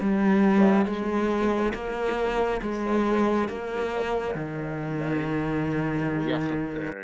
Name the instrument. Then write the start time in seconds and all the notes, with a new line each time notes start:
cello
0.00 G3
0.85 G#3
1.74 A#3
2.61 G#3
3.48 A#3
4.34 D#3